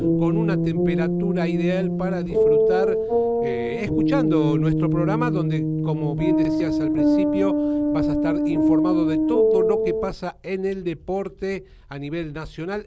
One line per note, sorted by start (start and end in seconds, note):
0.00 0.74 E3
0.74 2.30 F3
2.32 3.08 A3
3.08 3.86 A#3
3.87 6.18 D#3
6.18 6.96 D#4
6.96 8.52 D4
8.54 9.32 D#4
9.32 10.10 A3